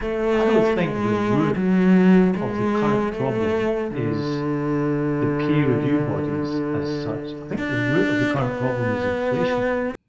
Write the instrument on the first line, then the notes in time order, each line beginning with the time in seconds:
cello
0.00 A3
0.77 G#3
1.56 F#3
2.36 G#3
3.12 A3
3.90 D3
7.58 D4
8.38 B3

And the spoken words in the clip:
I don't think the root of the current problem is the pay review bodies as such. I think the root of the current problem is inflation.